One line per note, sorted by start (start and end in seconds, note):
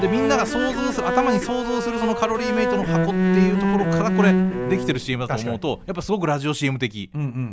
0.00 0.47 A3
0.48 0.72 D4
0.73 0.94 C#4
0.94 1.42 B3
1.44 2.35 A#3
2.35 2.82 B3
2.85 3.08 E3
3.08 3.55 F#3
3.55 3.78 G3
3.82 4.04 E3
4.04 4.50 F#3
4.50 4.97 B2